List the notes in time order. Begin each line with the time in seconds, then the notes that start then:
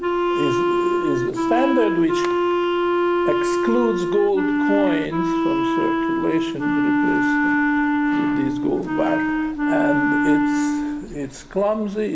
0.00 F4
1.32 E4
2.06 F4
4.32 D4
5.08 E4
6.56 D4
8.83 D#4
9.54 D4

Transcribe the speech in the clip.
is, is the standard which excludes gold coins from circulation, replace them with these gold bars. And it's, it's clumsy,